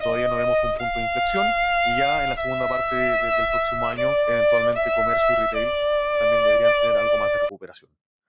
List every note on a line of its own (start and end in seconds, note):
0.00 0.79 D#5
0.79 2.36 F5
2.36 3.94 E5
3.97 4.75 D5
4.75 5.54 E5
5.54 7.49 D5